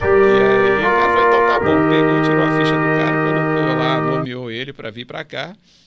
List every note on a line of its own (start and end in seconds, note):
0.00 0.80 G3
0.00 0.83 G4
0.00 4.25 A#4
0.00 1.62 D5
0.80 1.61 A#3
0.80 1.61 F4
1.61 4.25 D#3
1.61 4.24 G4
1.61 4.25 D#5